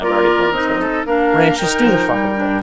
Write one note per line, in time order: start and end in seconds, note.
0.00 0.51 A#3
0.00 0.54 F4
0.00 0.80 A#4
0.00 0.52 D5
0.51 1.04 C4
0.51 1.06 D#4
0.51 1.05 D#5
0.80 1.06 A4
1.05 1.58 A#3
1.05 1.58 D4
1.05 2.62 A#4
1.05 1.57 F5
1.57 1.83 D#3
1.57 2.35 D#4
1.57 2.62 G5
1.83 2.09 F3
2.11 2.62 G3
2.35 2.61 D4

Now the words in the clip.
I've already blown through it. Ranch, just do the fucking thing,